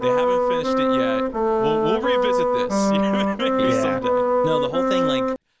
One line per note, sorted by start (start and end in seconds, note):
0.00 0.62 B3
0.62 1.29 C4
1.33 2.00 A3
2.00 2.68 B3
2.68 3.36 G3
3.38 4.01 C4
4.01 4.68 B3
4.72 5.36 C4